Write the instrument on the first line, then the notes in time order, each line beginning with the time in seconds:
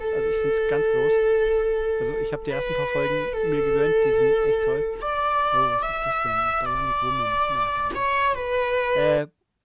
viola
0.00 A4
2.50 B4
3.33 A4
5.01 D5
5.82 E5
6.66 D5
7.94 C#5
8.35 B4